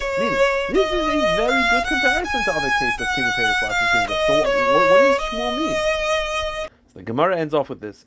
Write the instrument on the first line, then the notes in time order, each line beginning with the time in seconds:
violin
0.00 C#5
0.74 D#5
1.48 F5
1.84 F#5
2.24 G#5
2.98 F#5
3.69 F5
4.07 D#5
4.44 C#5
5.19 D#5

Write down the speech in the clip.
Meaning, this is a very good comparison to other cases of Kinyan Peris Lavka Kinyan So what, what, what does Shmuel mean? So the Gemara ends off with this.